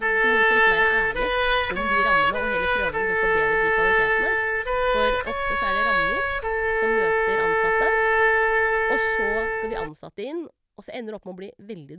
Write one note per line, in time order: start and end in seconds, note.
0.01 1.14 A4
1.14 1.73 B4
1.75 2.33 C#5
2.33 2.92 B4
2.92 4.65 A4
4.65 5.23 B4
5.25 6.42 C#5
6.42 9.89 A4